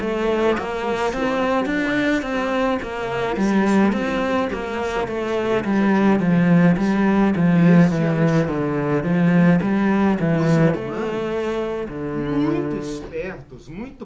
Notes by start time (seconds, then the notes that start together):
0.00 A3
0.58 A#3
1.13 C4
1.65 D4
2.22 C4
2.82 A#3
3.36 G3
3.92 C4
4.53 A#3
5.07 A3
5.64 G3
6.19 F3
6.77 G3
7.36 F3
7.91 E3
8.48 D3
9.03 F3
9.61 G3
10.19 E3
10.74 A3
11.88 D3